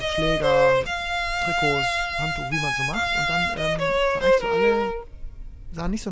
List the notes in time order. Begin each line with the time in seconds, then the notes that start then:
0.00 D#5
0.42 C5
0.85 F5
2.51 G#5
2.93 F5
3.57 D#5
3.78 C#5
4.20 C5
4.40 A#4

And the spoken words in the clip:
Schläger, Trikots, Handtuch, wie man so macht. Und dann ähm, sah ich so alle, sahen nicht so